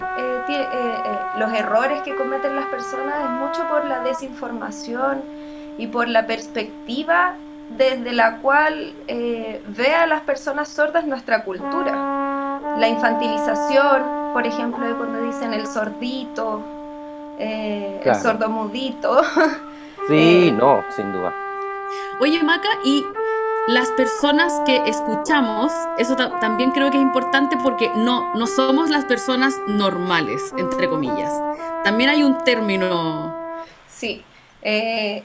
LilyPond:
\new Staff \with { instrumentName = "trombone" } { \time 4/4 \tempo 4 = 57 fis'2 g'4 e'4 | d'1~ | d'2. cis'4 | d'2 cis'4 d'4~ |
d'2. g'4~ | g'2 a'4 d'4 | e'4 f'2 g'4~ | g'4 c'8 d'8 e'2 | }